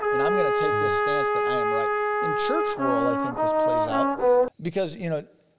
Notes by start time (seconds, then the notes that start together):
0.00 G#4
2.77 C#4
3.37 D#4
3.89 C#4
4.20 B3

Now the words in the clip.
and I'm going to take this stance that I am right. In church world, I think this plays out because you know,